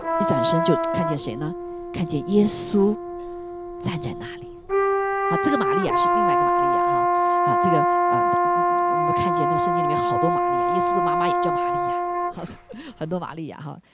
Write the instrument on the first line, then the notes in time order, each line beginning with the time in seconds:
trombone
0.00 E4
1.17 F4
4.69 G4
5.88 F4